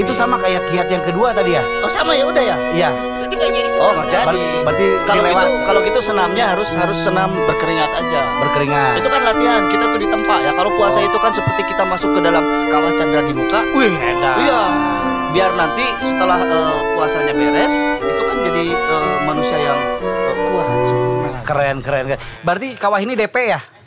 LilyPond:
<<
  \new Staff \with { instrumentName = "violin" } { \time 4/4 \tempo 4 = 90 cis''2 fis''4 dis''4~ | dis''4 cis''4 dis''4 e''4 | fis''4 gis''2 a''4 | b''4 a''8 g''8 f''4 g''4 |
a''2 f''2 | g''4 a''2 g''4~ | g''4 a''8 g''8 fis''4 e''4 | fis''8 e''8 d''4 cis''8 b'4. | }
  \new Staff \with { instrumentName = "viola" } { \time 4/4 ais'2 cis''4 b'4~ | b'4 cis''4. b'8 ais'8 gis'8 | b'2. cis''4 | d''4 e''4 d''4 c''4~ |
c''8 d''8 e''4 d''2 | c''2 d''2 | c''8 ais'8 a'4. b'8 ais'8 b'8 | cis''4 b'4 ais'4 fis'4 | }
  \new Staff \with { instrumentName = "trombone" } { \time 4/4 fis'1~ | fis'2. e'4 | dis'4 e'2.~ | e'8 d'8 a'2 g'4 |
f'4 e'4 a'4 ais'4 | g'4 f'2. | e'2 d'4 g'4 | fis'2 e'8 d'4. | }
  \new Staff \with { instrumentName = "tuba" } { \time 4/4 fis2 ais4 b4~ | b4 ais4 b4 cis'4 | b8 a8 gis8 fis8 e4 a4 | b4 cis'4 d'4 e'4 |
f'4 cis'4 d'2 | e'4 f'8 e'8 d'8 c'8 ais4 | c'4 cis'4 d'4 cis'8 b8 | ais8 fis8 b4 fis4 b,4 | }
>>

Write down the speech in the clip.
Itu sama kayak kiat yang kedua tadi ya? Oh sama ya udah ya. Iya. Berarti nggak jadi senam Oh nggak jadi. Berarti- berarti kalau dilewat. gitu kalau gitu senamnya harus harus senam berkeringat aja. Berkeringat. Itu kan latihan. Kita tuh di tempat ya. Kalau puasa Oh. itu kan seperti kita masuk ke dalam kawah candra di muka. Wih, edan. Iya. Biar nanti setelah eh, puasanya beres, itu kan jadi eh, manusia yang eh, kuat, sempurna. Keren, keren, keren. Berarti kawah ini DP ya?